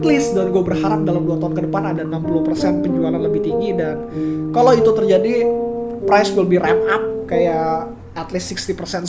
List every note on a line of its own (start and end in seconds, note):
0.00 0.63 A#3
0.65 2.23 D#3
2.23 2.55 D#4
2.58 2.88 D4
2.88 3.18 C4
3.18 3.49 G#3
3.49 4.11 A#3
4.11 4.75 D#3
4.76 5.39 A3
5.39 6.01 A#3
6.01 6.63 G3
6.63 7.27 A3
7.30 7.94 A#3